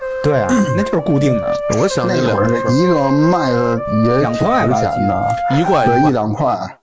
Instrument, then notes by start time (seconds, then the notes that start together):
flute
0.00 C5
0.96 D5
1.89 C5
3.76 D5
4.22 D#5
4.69 F5
5.62 G5